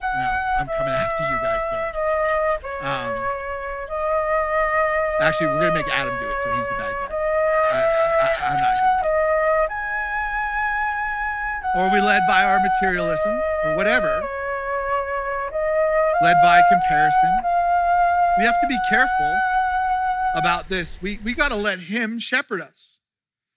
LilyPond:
\new Staff \with { instrumentName = "flute" } { \time 4/4 \tempo 4 = 93 fis''4 e''2 dis''4 | cis''2 dis''2~ | dis''4 cis''2 dis''4 | e''4 fis''4 dis''4 gis''4~ |
gis''2 fis''2 | dis''2 cis''2 | dis''4 f''4 fis''4 f''4~ | f''4 fis''2. | }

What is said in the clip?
No, I'm coming after you guys there. Um, actually, we're going to make Adam do it, so he's the bad guy. I, I, I'm not going to do it. Or are we led by our materialism or whatever? Led by comparison. We have to be careful about this. We, we got to let Him shepherd us.